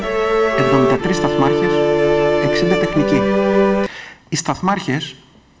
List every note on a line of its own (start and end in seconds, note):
0.00 0.99 A3
0.00 0.50 A4
0.00 0.98 C#5
0.00 0.97 E5
0.50 0.98 G4
0.98 2.92 D3
0.98 2.91 F4
0.98 2.92 A4
0.98 3.86 D5
2.91 3.86 G3
2.91 3.86 G4
2.91 3.86 B4